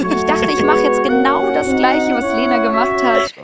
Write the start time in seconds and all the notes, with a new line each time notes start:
0.00 F#3 A3 F#4 C#5
0.53 G#3 B3
1.07 A#3 C#4 F#5
1.65 C4 D#4
2.18 C#4 E4 C#5
2.72 F#4 E5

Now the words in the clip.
Ich dachte, ich mache jetzt genau das Gleiche, was Lena gemacht hat,